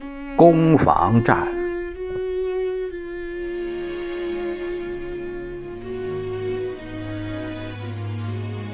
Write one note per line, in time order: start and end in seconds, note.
0.00 0.95 C#4
0.99 1.95 F4
1.95 2.90 F#4
2.90 5.81 F4
5.82 6.77 F#4
6.77 7.73 D#4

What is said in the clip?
攻防战。